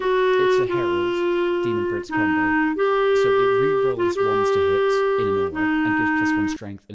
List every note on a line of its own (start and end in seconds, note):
0.00 0.67 F#4
0.67 2.05 F4
2.09 2.75 D#4
2.75 3.96 G4
3.96 4.13 F4
4.14 5.52 G4
5.52 6.55 D#4